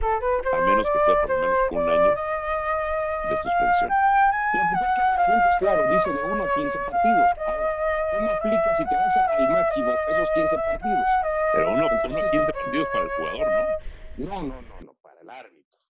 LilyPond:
\new Staff \with { instrumentName = "flute" } { \time 4/4 \tempo 4 = 139 a'8 b'8 c''4 d''4 c''4 | d''4 dis''2. | f''4 g''4 gis''4 fis''4 | f''4 dis''4 cis''2 |
f''4 dis''2~ dis''8 e''8~ | e''8 fis''4 e''4 dis''4.~ | dis''8 e''8 fis''4 dis''4 e''4 | dis''4 cis''2 dis''4 | }